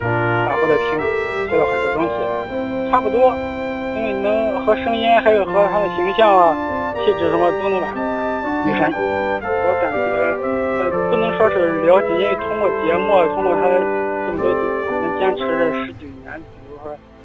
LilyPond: <<
  \new Staff \with { instrumentName = "trumpet" } { \time 4/4 \tempo 4 = 121 ais'4 d''4 e''4 f''4 | g''1~ | g''2. a''4~ | a''2 ais''2 |
a''2 g''4 f''4~ | f''4 e''4 d''2 | e''4 c''2 b'4~ | b'4 d''2 e''4 | }
  \new Staff \with { instrumentName = "horn" } { \time 4/4 f'4 ais'2 c''4 | d''4 c''2.~ | c''1~ | c''4 d''2. |
dis''4 d''8 c''8 b'4 c''4 | d''4 c''2 b'4~ | b'4 a'2 g'4~ | g'1 | }
  \new Staff \with { instrumentName = "trombone" } { \time 4/4 d'4 f'4 g'4 f'4~ | f'4 e'2.~ | e'2. f'4~ | f'2 g'2~ |
g'4 fis'4 d'4 a'4 | g'2 a'4 g'4 | e'2 d'2~ | d'4 c'4 d'4 c'4 | }
  \new Staff \with { instrumentName = "tuba" } { \time 4/4 ais,4 ais4 a8 g8 a4 | ais4 c'2.~ | c'2. f4 | f'8 e'8 d'8 c'8 ais8 a8 g4 |
c'4 d'4 g4 a4 | b4 c'4 f4 g4 | gis4 a8 g8 fis4 g4~ | g4 a4 b4 c'4 | }
>>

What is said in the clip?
反复的听，学到很多东西，差不多，因为能和声音还有和他的形象啊、气质什么都能吻合。女神，我感觉呃不能说是了解，因为通过节目，通过她这么多能坚持这十几年，比如说。